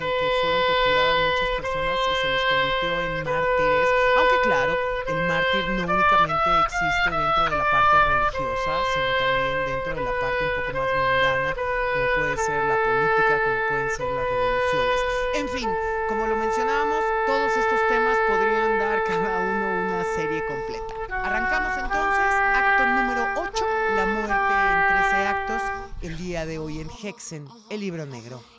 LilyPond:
\new Staff \with { instrumentName = "oboe" } { \time 4/4 \tempo 4 = 74 b'2 c''2 | b'2~ b'16 c''4 d''8 e''16~ | e''16 f''8 e''8 d''4 c''4.~ c''16~ | c''16 b'4 c''4 b'4 a'8.~ |
a'4~ a'16 b'2 a'8.~ | a'1~ | a'2 fis'4 g'4~ | g'4 a'4 g'2 | }